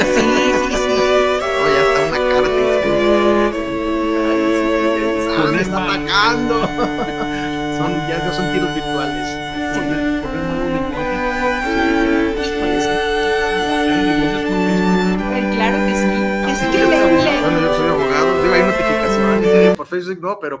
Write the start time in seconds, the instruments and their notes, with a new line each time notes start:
0.00 cello B3, viola D4, violin F#4 B4
0.70 viola F#4, violin B4 D5
1.38 cello A#3, viola G4, violin C#5 E5
2.09 cello B3, viola F#4, violin B4 D5
2.46 cello A3
2.82 cello G#3, viola F4
3.51 cello A3, viola E4, violin A4 C#5
5.64 cello D3, viola D4, violin F#5
9.54 cello D4
10.23 cello C4
10.92 cello B3, violin B4 G5
11.62 cello C#4, viola E4, violin A4
12.35 viola D4, cello D4, violin F#5
14.45 cello F#3, violin A5
15.18 cello G3, violin B4 G5
16.58 cello C4, viola E4, violin C5
17.26 cello B3, viola D4, violin D5
17.63 viola G4
17.97 cello C4, violin C5 E5
18.36 cello B3
18.69 cello A3, viola A4
19.07 cello G3
19.41 cello F#3, violin A4 D5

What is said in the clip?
Sí, sí, sí. No, ya está una cara, te insulta y todo un comentario, un signo, ya dices, ah, Poner me está mal. atacando. son, ya, ya son tiros virtuales. Poner, poner mal un emoji te puede causar Sí, ya. problemas. Híjole, sí, Sí, cómo sí. no. ¿Ya hay divorcios por Facebook? Ay, claro que sí. Ah, es pues tú que eres le, abogado. le- Bueno, yo que soy abogado, digo, hay notificaciones, ya digo, por Facebook no, pero